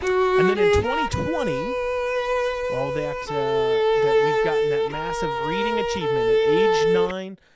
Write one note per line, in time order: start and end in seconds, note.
0.01 0.56 F#4
0.56 0.82 G#4
0.82 1.10 A#4
1.11 3.26 B4
3.26 4.90 A4
4.91 6.00 A#4
6.00 7.09 A4